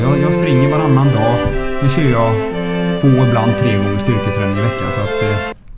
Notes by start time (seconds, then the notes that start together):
0.00 F3 F4 A4 C5
0.48 A3
0.76 E4
1.01 B3 D4 G4 D5
1.51 C4 E5
2.02 A3 A4
2.50 F3 D5
3.01 G3 B3 G4
4.03 G4 B4
4.54 C4 C5 E5
4.80 B3
5.03 A3 A4 F5